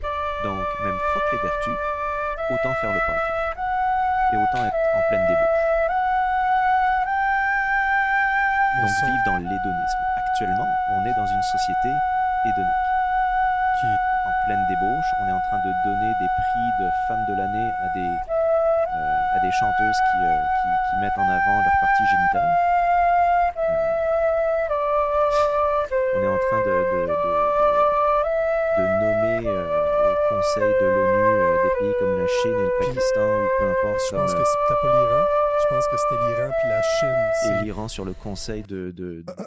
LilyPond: \new Staff \with { instrumentName = "flute" } { \time 4/4 \tempo 4 = 51 d''2 e''4 fis''4 | e''4 fis''4 g''2 | fis''1~ | fis''2.~ fis''8 e''8 |
fis''2 g''4 f''4 | e''4 d''4 c''4 d''4 | e''4 d''4 c''4 b'4 | c''4 d''2 e''4 | }